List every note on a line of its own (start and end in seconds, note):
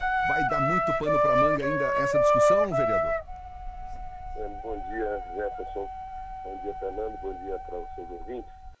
0.00 0.49 F#5
0.49 1.02 E5
1.05 1.58 D5
1.61 2.13 C#5
2.13 2.66 D5
2.70 3.20 E5
3.20 8.75 F#5